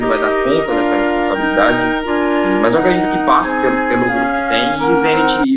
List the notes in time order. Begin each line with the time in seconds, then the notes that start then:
0.00 D#4 G4 A#4 D#5
0.67 D4 F4 F5
1.33 D#4 G5
2.04 D4 F4 G#5
2.70 D#4 F#5
3.41 C4 G#4 G#5
4.08 C#4 F5
4.78 A#3 A#4 F#5
5.11 C4 D#4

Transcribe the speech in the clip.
ele vai dar conta dessa responsabilidade? E, mas eu acredito que passe pelo, pelo grupo que tem e Zenit e